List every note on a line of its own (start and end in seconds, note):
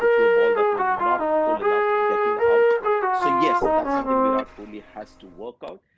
0.00 0.55 A#4
0.55 0.76 G#4
0.78 0.98 F#4
0.99 1.19 F4
1.19 1.60 D#4
1.61 2.39 G#4
2.39 2.79 A#4
2.84 3.02 G#4
3.02 3.21 F#4
3.21 3.62 F4
3.64 3.83 D#4
3.83 4.04 C#4
4.04 4.45 C4